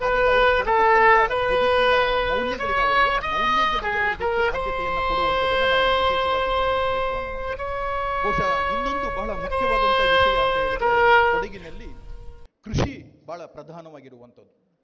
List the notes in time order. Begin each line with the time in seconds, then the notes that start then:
0.00 B4
0.65 A4
1.29 B4
2.58 C#5
3.21 D#5
3.82 G#4
4.19 A#4
4.53 C5
7.57 C#5
9.50 C5
10.80 A#4